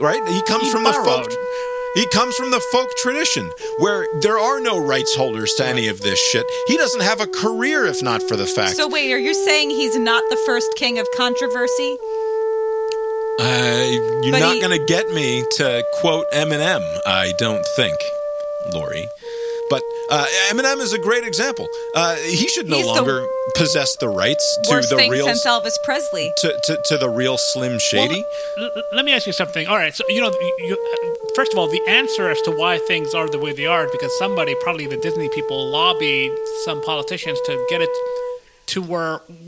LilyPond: \new Staff \with { instrumentName = "horn" } { \time 4/4 \tempo 4 = 50 a'4 b'2 a'4~ | a'4 b'4 fis'4. g'8 | a'4 b'4 a'2~ | a'4 d''2. |
ais'2. c''4 | d''1~ | d''4 c''8 ais'8 a'2 | b'4 a'2 b'4 | }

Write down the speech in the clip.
Right? He comes He from the folk. Borrowed. He comes from the folk tradition where there are no rights holders to any of this shit. He doesn't have a career if not for the fact. So wait, are you saying he's not the first king of controversy? Uh, you're But not he- going to get me to quote Eminem, I don't think, Lori. But uh, Eminem is a great example. Uh, he should no He's the longer possess the rights to Worst the thing real since Elvis Presley. to, to, to the real Slim Shady. Well, l- let me ask you something. All right, so you know, you, you, first of all, the answer as to why things are the way they are is because somebody, probably the Disney people, lobbied some politicians to get it to where.